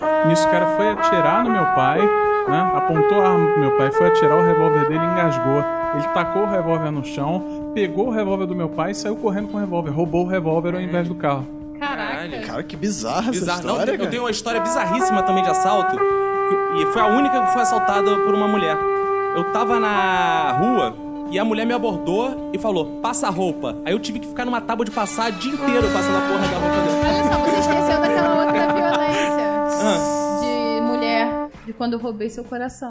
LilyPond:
\new Staff \with { instrumentName = "trombone" } { \time 4/4 \tempo 4 = 61 dis'4 e'8 fis'8 gis'8 fis'8 gis'4 | a'4 e'2 d'4~ | d'1~ | d'2~ d'8. e'8 fis'8.~ |
fis'16 g'4 fis'4 g'4.~ g'16~ | g'16 fis'4 d'2~ d'8.~ | d'2 cis'4 d'4~ | d'1 | }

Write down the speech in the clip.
Nisso o cara foi atirar no meu pai, né? Apontou a arma pro meu pai, foi atirar o revólver dele e engasgou. Ele tacou o revólver no chão, pegou o revólver do meu pai e saiu correndo com o revólver. Roubou o revólver ao invés do carro. Caraca. Caralho. Cara, que bizarra essa Bizarro. Não, história, eu cara. tenho uma história bizarríssima também de assalto. que- E foi a única que foi assaltada por uma mulher. Eu tava na rua e a mulher me abordou e falou: passa a roupa. Aí eu tive que ficar numa tábua de passar o dia inteiro passando a porra da roupa dela. Olha só, você esqueceu daquela outra violência Ah, de mulher, de quando eu roubei seu coração.